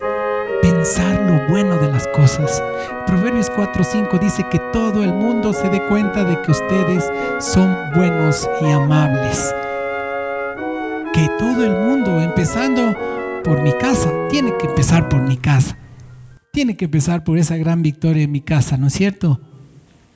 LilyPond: <<
  \new Staff \with { instrumentName = "trumpet" } { \time 4/4 \tempo 4 = 125 dis''1 | e''4 fis''4 dis''2~ | dis''2~ dis''8 fis''4 f''8~ | f''8 fis''4 dis''4 f''4 fis''8~ |
fis''8 f''4 fis''8 ais''8 gis''4 f''8~ | f''2 fis''4 gis''4 | fis''2 e''4 fis''8 e''8 | dis''4 cis''2 b'4 | }
  \new Staff \with { instrumentName = "horn" } { \time 4/4 c''4 cis''4 dis''4 c''4 | cis''2 b'2~ | b'2~ b'8 gis'4.~ | gis'8 ais'4 gis'2 ais'8~ |
ais'8 b'4 cis''4 dis''4 cis''8~ | cis''2 b'8 a'8 gis'4 | cis''4 b'8 a'8 gis'4 fis'4~ | fis'4 gis'4 fis'8 e'8 dis'4 | }
  \new Staff \with { instrumentName = "trombone" } { \time 4/4 gis'4 ais'4 gis'2~ | gis'4 fis'2.~ | fis'2~ fis'8 dis'4 cis'8~ | cis'4. c'4 cis'4.~ |
cis'8 gis'4 fis'8 f'8 dis'8 gis'4~ | gis'2 fis'4 e'4~ | e'4 dis'4 e'4 cis'4 | b2 ais4 fis4 | }
  \new Staff \with { instrumentName = "tuba" } { \time 4/4 gis4 g4 c'4 gis4 | cis'4 ais4 b2~ | b2~ b8 c'4 cis'8~ | cis'8 fis4 gis4 cis'8 b8 ais8~ |
ais8 gis4 ais4 c'4 cis'8~ | cis'2 dis'4 e'4 | a4 b4 cis'4 ais4 | b4 e4 fis4 b,4 | }
>>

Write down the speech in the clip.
Pensar lo bueno de las cosas. Proverbios 4:5 dice que todo el mundo se dé cuenta de que ustedes son buenos y amables. Que todo el mundo, empezando por mi casa, tiene que empezar por mi casa tiene que empezar por esa gran victoria en mi casa, ¿no es cierto?